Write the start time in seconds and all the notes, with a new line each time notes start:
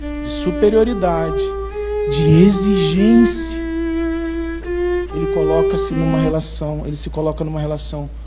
0.00 D4
0.87 G4
1.71 G#4
2.52 G4
2.97 F4
3.35 E4
4.64 F4
5.09 G4
5.90 C4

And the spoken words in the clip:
de superioridade, de exigência, ele coloca-se numa relação, ele se coloca numa relação